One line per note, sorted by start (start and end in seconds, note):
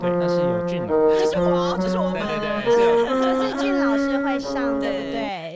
0.00 0.87 F3
0.87 1.31 D#3
1.34 1.76 F3
1.76 2.18 F#3
2.18 2.62 G#3
2.64 3.06 A#3
3.06 3.51 C4
3.53 4.41 C#4
4.42 5.29 C#3